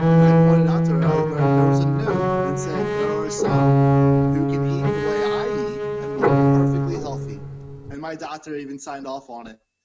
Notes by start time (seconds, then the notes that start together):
0.00 E3
1.05 D#3
1.38 C#3
2.11 F#3
2.77 G#3
3.48 C#3
4.85 G#3
6.26 C#3